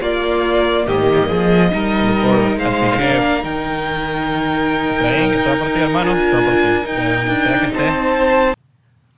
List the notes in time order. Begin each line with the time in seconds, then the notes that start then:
0.00 A#3 F4 D5
0.86 D#3 G4 D#5
1.28 F3 G#4
1.71 G3 D#4 A#4
2.56 G#3 C5 F5
2.99 A#3 D4 A#4
3.41 D#3 D#4 G5
5.13 D#4
5.99 D4 F4 G#5
6.83 D#4 G5
7.27 D4
7.73 C4 C5 A5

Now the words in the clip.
La única vez. Salud por. Así que, Efraín, esto va por ti, hermano. Todo por ti. De donde sea que estés.